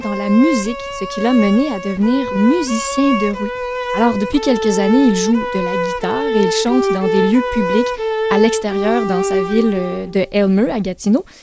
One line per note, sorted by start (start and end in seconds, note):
0.00 0.65 C5
0.65 1.98 C#5
2.02 2.66 B4
2.66 3.33 C#5
3.33 4.33 B4
4.34 5.33 A4
5.33 6.00 B4
6.00 6.67 A4
6.68 7.01 G4
7.01 7.33 A4
7.33 7.97 B4
7.97 8.63 A4
8.69 10.02 G4